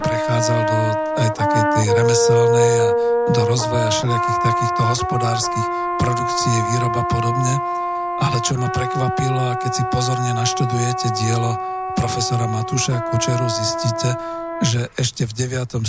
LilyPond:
\new Staff \with { instrumentName = "trombone" } { \time 4/4 \tempo 4 = 130 dis'2. d'4 | ais2.~ ais8. dis'16~ | dis'8. f'2 fis'4 f'16~ | f'1~ |
f'2~ f'8 fis'4.~ | fis'1~ | fis'1 | e'1 | }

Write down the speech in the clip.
prechádzal do aj takej tej remeselnej a do rozvoja všelijakých takýchto hospodárskych produkcie, výroba podobne. Ale čo ma prekvapilo, a keď si pozorne naštudujete dielo profesora Matúša Kučeru, zistíte, že ešte v 9.